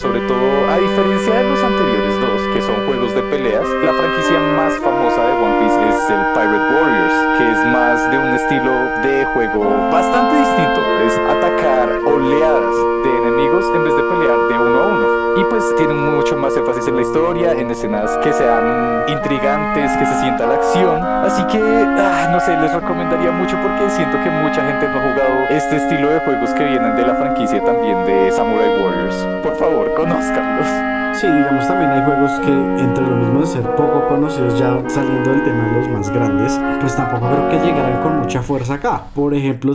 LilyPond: <<
  \new Staff \with { instrumentName = "flute" } { \time 4/4 \tempo 4 = 50 d''2. dis''4 | f''4 g''2. | f''4 dis''4 d''2~ | d''2. dis''4~ |
dis''8 f''8 fis''4 f''4 dis''4~ | dis''4 f''2. | dis''2 f''4 ais'4 | b'8 ais'8 gis'2 fis'4 | }
  \new Staff \with { instrumentName = "oboe" } { \time 4/4 b'2. c''4 | ais'1 | c''2 ais'2~ | ais'2. fis'4 |
gis'4 cis'8 dis'8 f'8 fis'8 gis'4~ | gis'2. ais'4~ | ais'4 gis'2 fis'4~ | fis'2~ fis'8 f'8 cis'4 | }
  \new Staff \with { instrumentName = "clarinet" } { \time 4/4 g'1 | f'4 dis'2. | c'4 f'2.~ | f'2. ais4 |
gis8 c'8 ais8 gis8 cis'4 c'4~ | c'4 cis'2.~ | cis'4 c'4 cis'2 | b8 cis'8 dis'4 cis'8. b16 ais4 | }
  \new Staff \with { instrumentName = "bassoon" } { \time 4/4 g2. c'8 d'8 | dis'8 d'8 dis'2. | a2 ais2~ | ais2 ais,4 dis4 |
gis4 ais8 c'8 cis'4 gis4~ | gis4 cis'4 c'4 ais4 | fis8 dis8 gis4 cis4 fis8 f8 | dis8 cis8 b,4 cis4 fis,4 | }
>>